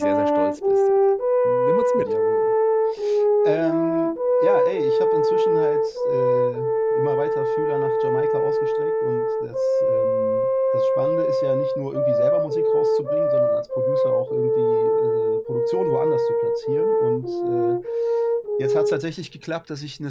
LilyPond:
\new Staff \with { instrumentName = "horn" } { \time 4/4 \tempo 4 = 101 d'4 g'4 b'4. a'8~ | a'4 gis'4 e'4 b'4 | a'2 b'4 a'4~ | a'1 |
c''1 | d''4 a'4 d''4 c''4 | a'2 ais'2 | a'4 f'4 ais'4 gis'4 | }